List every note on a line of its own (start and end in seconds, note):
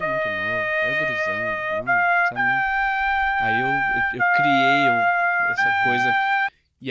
0.00 1.84 D#5
1.86 2.32 F5
2.34 4.18 G5
4.18 5.57 F5
5.57 6.49 G5